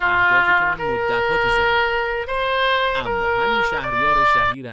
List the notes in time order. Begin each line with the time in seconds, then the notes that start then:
0.00 F4
0.78 A#4
2.27 C5
3.04 A#4
3.82 D5